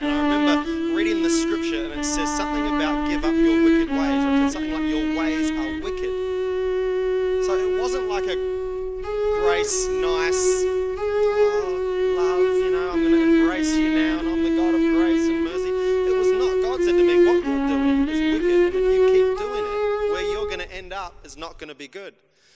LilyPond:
\new Staff \with { instrumentName = "viola" } { \time 4/4 \tempo 4 = 93 d'4 e'2 d'4~ | d'4 e'4 cis'4 dis'4~ | dis'4 fis'2.~ | fis'2 gis'4 fis'4~ |
fis'4 gis'4 fis'2 | e'4 dis'4 e'2 | fis'2 f'4 cis'4 | dis'8 f'8 fis'4 gis'2 | }